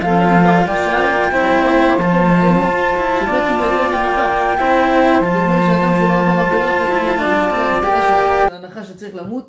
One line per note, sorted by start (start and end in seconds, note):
0.00 0.65 F3
0.00 1.32 F4
0.00 0.65 A4
0.00 0.66 F5
0.65 1.31 A#3
0.65 1.30 D5
0.65 1.97 G5
1.31 1.96 C4
1.31 1.97 E4
1.31 3.25 C5
1.97 2.62 F3
1.97 4.57 F4
1.97 3.91 A5
2.63 2.96 F4
2.96 3.29 E4
3.25 3.59 D4
3.25 4.56 D5
3.59 3.92 C4
3.91 4.58 A#3
3.91 5.21 G5
4.57 5.20 C4
4.57 5.23 E4
4.57 7.19 C5
5.20 6.50 F3
5.20 7.83 F4
5.20 7.82 A5
6.55 6.87 F4
6.88 7.18 E4
7.18 7.50 D4
7.18 8.49 D5
7.50 7.83 C4
7.83 8.48 A#3
7.83 8.49 G4
7.83 8.49 G5